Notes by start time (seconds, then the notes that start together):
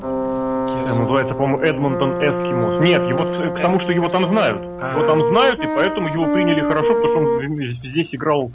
0.00 C3
1.86 F3
4.93 A#3
5.57 D#4
6.19 D4
6.79 A#3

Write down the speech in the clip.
Э, cares? Называется, по-моему, Эдмонтон Эскимос. Нет, его к тому, что его там знают. А. Его там знают, и поэтому его приняли хорошо, потому что он в- здесь играл в